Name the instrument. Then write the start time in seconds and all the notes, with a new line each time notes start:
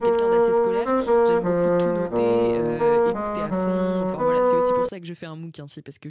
bassoon
0.01 A#3
0.85 C4
1.06 A#3
1.42 F3
2.09 A#2
2.78 A#3
3.13 G#3
3.49 F#3
4.17 B3